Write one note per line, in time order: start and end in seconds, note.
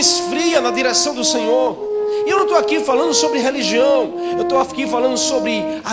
0.00 1.15 F4
1.15 1.73 D#4
1.76 2.88 G#4
2.88 3.47 A#4
3.50 4.08 D#4
4.08 4.66 F4
4.67 5.82 D#4